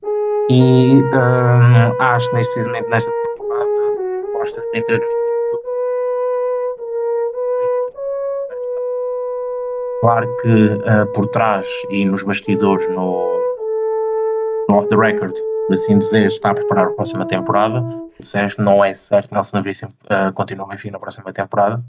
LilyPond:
\new Staff \with { instrumentName = "horn" } { \time 4/4 \tempo 4 = 106 gis'4 ais'2 b'4~ | b'4 ais'4 gis'4 fis'8 gis'8 | ais'2 b'2 | ais'4 b'4 cis''4 b'4~ |
b'1~ | b'2 a'4 b'4 | a'2 gis'4 a'4~ | a'4 gis'4 e'2 | }